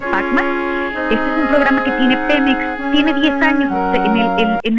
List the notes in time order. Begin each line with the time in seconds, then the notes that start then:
0.00 C#4 F4 G#4 C#5
0.92 C4 D#4 D#5
1.37 C#4
1.84 D#4 F#5
2.77 C#4 G#5
3.68 F#3 A#4 F#5
4.16 F5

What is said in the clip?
PACMA. Este es un programa que tiene Pemex, tiene 10 años, este, en, el, en